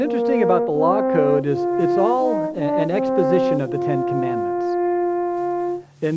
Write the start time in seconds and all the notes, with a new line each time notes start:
0.00 A#3
0.71 C4
1.45 F4
2.17 D#4
2.55 D4
2.89 C4
3.64 F4